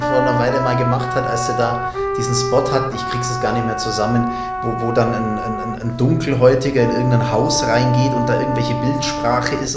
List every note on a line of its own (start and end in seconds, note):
0.00 0.47 D4
0.49 0.97 E4
0.98 1.94 F#4
1.94 2.90 G4
2.91 5.80 F#4
5.80 6.76 E4
6.76 9.66 D4